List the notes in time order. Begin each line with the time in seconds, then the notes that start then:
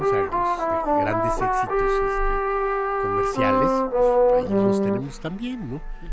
0.00 G4
0.31 F4
0.58 E4
0.85 D4
1.09 E4
1.40 F#4
1.69 G4
3.34 C4
3.90 B3
4.46 G3